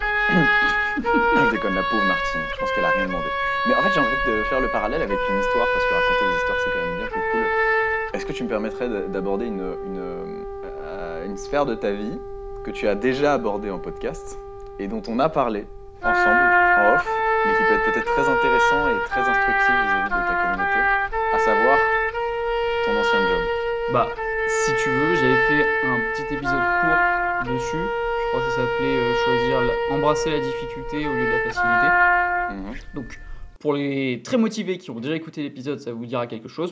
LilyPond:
\new Staff \with { instrumentName = "oboe" } { \time 4/4 \tempo 4 = 59 gis'4 ais'8 cis''4 c''8 cis''4~ | cis''4 b'2 a'4 | g'1~ | g'2.~ g'8. f'16~ |
f'8. a'4 ais'4 g'4 f'16~ | f'16 g'8 a'4 ais'2 a'16~ | a'2 f'4 ais'4~ | ais'2~ ais'8 a'8 f'4 | }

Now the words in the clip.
Je déconne, la pauvre Martine. Je pense qu'elle a rien demandé. Mais en fait, j'ai envie de faire le parallèle avec une histoire parce que raconter des histoires, c'est quand même bien plus cool. Est-ce que tu me permettrais d'aborder une, une, euh, une sphère de ta vie que tu as déjà abordée en podcast et dont on a parlé ensemble en off, mais qui peut être peut-être très intéressant et très instructif vis-à-vis de ta communauté, à savoir ton ancien job? Bah, si tu veux, j'avais fait un petit épisode court dessus. Je crois que ça s'appelait euh, choisir, la- embrasser la difficulté au lieu de la facilité. Mhm. Donc, pour les très motivés qui ont déjà écouté l'épisode, ça vous dira quelque chose.